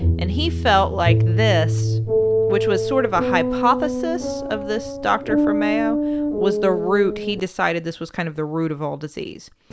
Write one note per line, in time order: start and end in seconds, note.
0.00 1.04 E2
1.04 2.07 A2
2.07 3.12 A3
3.17 4.20 B3
4.20 5.25 C#4
5.28 6.31 D4
6.31 7.36 G#3